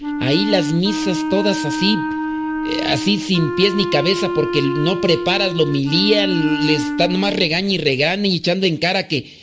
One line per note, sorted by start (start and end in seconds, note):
0.00 0.81 D4
0.81 3.31 D#4
3.31 5.81 F4
5.82 7.48 D4